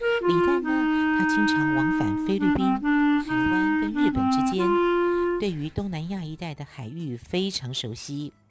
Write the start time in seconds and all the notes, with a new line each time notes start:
0.00 A#4
0.21 F4
0.61 D#4
2.36 D4
2.56 C4
2.80 D4
3.25 D#4
3.91 D4
4.11 C4
4.56 F4